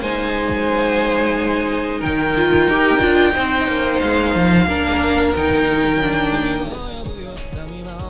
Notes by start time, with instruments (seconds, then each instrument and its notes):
0.00 cello G#3, viola D#4, violin C5 G#5
1.99 cello D#3, violin A#4 G5
2.36 viola F4
2.68 cello D#4, viola G4
2.98 cello D4, viola F4
3.34 cello C4, viola D#4, violin C5
3.67 cello A#3
4.00 cello G#3, violin F5
4.35 cello F3
4.66 cello A#3, viola D4, violin A#4
5.36 cello D#3, viola D#4, violin G5
6.01 viola D4